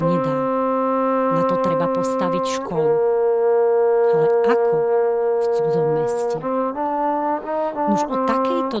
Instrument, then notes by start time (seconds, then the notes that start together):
trombone
0.00 C4
2.70 A#3
6.40 C4
6.74 D4
7.42 D#4
7.74 D4
8.07 C4